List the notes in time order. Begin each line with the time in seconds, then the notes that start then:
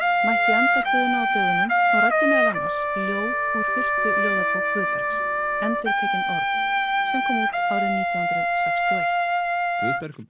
0.00 F5
0.84 G5
1.69 F5
2.10 D#5
2.54 D5
5.85 G5
7.52 F5